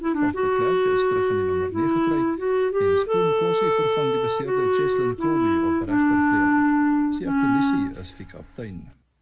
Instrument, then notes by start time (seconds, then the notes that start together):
clarinet
0.00 E4
0.13 D4
0.33 F#4
1.71 E4
2.37 F#4
2.71 G4
3.06 A4
4.44 F#4
5.18 E4
5.85 D4
7.22 C#4